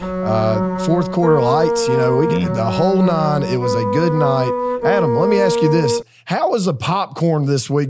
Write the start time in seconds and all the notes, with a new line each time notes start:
0.00 F#3
1.21 A#3
2.41 F#3
3.59 B3
4.80 A#3